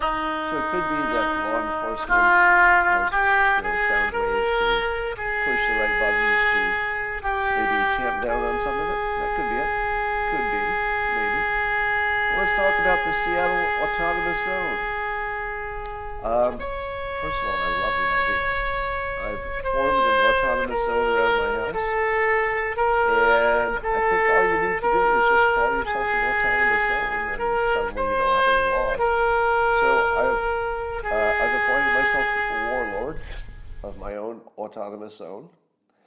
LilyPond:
\new Staff \with { instrumentName = "oboe" } { \time 4/4 \tempo 4 = 58 dis'2 f'4 g'8 gis'8 | ais'4 gis'2 g'4 | gis'1~ | gis'1 |
cis''2. c''4 | ais'4 a'4 ais'4 a'4 | ais'4 gis'4. ais'8 c''4 | ais'2 gis'2 | }